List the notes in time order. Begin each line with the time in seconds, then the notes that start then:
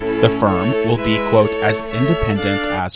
0.00 A2 C#4 E4 A4
0.46 A3 E4 A4 C#5
0.93 G#3 B4 E5
1.38 A3 A4 C#5
1.87 A4 C#5 E5
2.34 D4 D5 F5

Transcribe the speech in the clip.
The firm will be, quote, as independent as